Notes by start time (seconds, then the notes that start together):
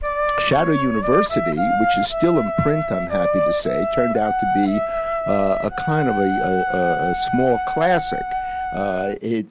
0.01 D5
0.51 C#5
1.02 D5
1.29 E5
1.56 F5
2.09 E5
3.09 D5
3.63 E5
4.14 F#5
4.66 E5
5.68 F#5